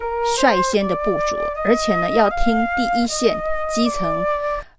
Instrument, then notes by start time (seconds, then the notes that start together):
flute
0.00 A#4
0.36 C5
0.79 D5
1.55 D#5
2.30 F5
3.07 D#5
3.84 D5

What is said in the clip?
率先的部署，而且呢，要听第一线基层